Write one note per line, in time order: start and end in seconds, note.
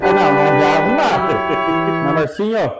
0.00 1.14 G3
0.00 1.13 D4
0.00 2.24 G4
0.00 1.11 B4
1.11 1.66 F#3
1.11 2.24 E4
1.11 2.24 C#5
1.66 2.23 E3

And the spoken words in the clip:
Ah, não, não garro mato. Mas, Marcinho, ó.